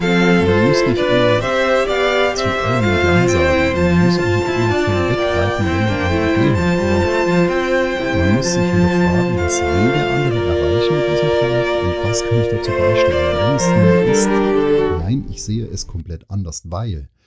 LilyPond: <<
  \new Staff \with { instrumentName = "violin" } { \time 4/4 \tempo 4 = 128 f''4 c''4 d''4 e''4 | f''4 e''4 f''4 g''4 | a''2. g''4~ | g''2 a''2 |
g''2 a''2 | f''2 d''2~ | d''2. c''4 | d''4 c''4 ais'4 a'4 | }
  \new Staff \with { instrumentName = "violin" } { \time 4/4 a'2 b'4 c''4 | d''4 c''2.~ | c''2 d''2 | c''1~ |
c''1~ | c''2 ais'2~ | ais'2. c''4~ | c''8 ais'4 a'4 g'4 fis'8 | }
  \new Staff \with { instrumentName = "viola" } { \time 4/4 c'4 f'2 g'4~ | g'2 f'4. e'8 | f'1 | e'8 d'8 e'4 f'2~ |
f'4 e'4 f'2~ | f'1~ | f'1~ | f'4.~ f'16 dis'16 d'2 | }
  \new Staff \with { instrumentName = "cello" } { \time 4/4 f4 f'8 e'8 d'4 c'4 | b4 c'8 ais8 a8 f8 c'4 | f4 f'8 e'8 d'8 c'8 ais4 | c'8 ais8 a8 g8 f8 g8 a8 f8 |
c'4 c4 f2 | a2 ais2~ | ais2. a4 | ais4 f4 g4 d4 | }
>>